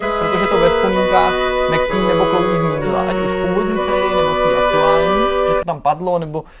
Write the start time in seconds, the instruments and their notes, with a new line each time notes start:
0.00 bassoon G#3, clarinet G#4, oboe B4, flute E5
0.50 bassoon A#3
0.92 bassoon B3, clarinet F#4, flute D#5
1.88 bassoon E3, clarinet G#4, flute C#5
2.78 clarinet F#4, oboe A#4
2.84 bassoon F#3
3.74 bassoon B3, oboe B4, flute D5
4.69 clarinet G4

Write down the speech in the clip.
protože to ve vzpomínkách Maxine nebo Chloe zmínila, ať už v původní sérii nebo v té aktuální, že to tam padlo, nebo